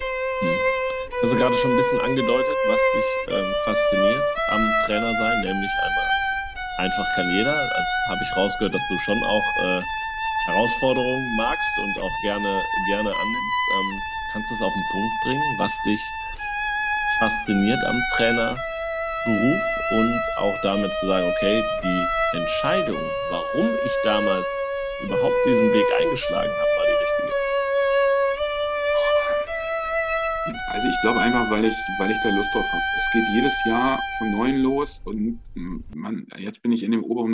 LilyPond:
\new Staff \with { instrumentName = "violin" } { \time 4/4 \tempo 4 = 55 c''4 b'4 c''4 d''4 | e''8 f''8 g''4 fis''2 | gis''4 a''4 gis''4 a''4 | b''8. a''2~ a''16 gis''4 |
fis''4 e''2 dis''4 | e''8 dis''8 cis''2 b'4 | d''4 cis''4 d''4 e''4 | fis''4 g''2. | }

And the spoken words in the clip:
Hm. Das hast du gerade schon ein bisschen angedeutet, was dich ähm, fasziniert am Trainer sein, nämlich einmal einfach kann jeder. Das habe ich rausgehört, dass du schon auch äh, Herausforderungen magst und auch gerne, gerne annimmst. Ähm, kannst du es auf den Punkt bringen, was dich fasziniert am Trainerberuf und auch damit zu sagen, okay, die Entscheidung, warum ich damals überhaupt diesen Weg eingeschlagen habe, war die richtige? Also ich glaube einfach, weil ich, weil ich da Lust drauf habe. Es geht jedes Jahr von Neuem los und man, jetzt bin ich in dem oberen